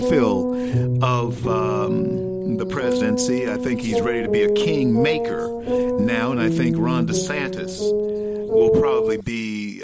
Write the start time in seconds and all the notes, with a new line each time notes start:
0.00 B3
0.72 B2
1.43 F#3
2.80 B3
3.91 A#3
4.25 G#3
4.94 A#3
5.66 B3
6.37 E3
7.09 F#3
7.78 G#3
8.49 A3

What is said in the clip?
fill of um, the presidency. I think he's ready to be a king maker now, and I think Ron DeSantis will probably be